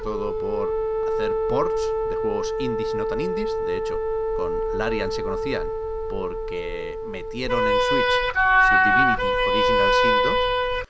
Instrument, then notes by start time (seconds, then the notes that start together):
oboe
0.00 A4
7.48 B4
8.34 F#4
9.17 B4